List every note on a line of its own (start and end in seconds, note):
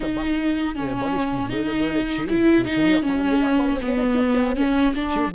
0.00 0.75 D#4
0.75 1.49 C#4
1.49 2.25 D#4
2.29 2.64 E4
2.64 3.02 D#4
3.02 3.78 C#4
3.81 4.56 B3
4.56 4.94 C#4
4.94 5.32 D4